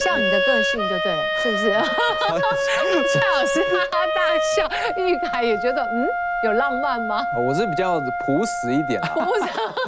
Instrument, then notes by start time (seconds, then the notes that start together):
clarinet
0.00 C#5
0.77 D#5
2.35 C#5
3.91 D#5
4.66 F5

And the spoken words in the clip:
像你的个性就对了，是不是？蔡老师哈哈大笑，玉凯也觉得嗯。有浪漫吗？我是比较朴实一点啊。朴实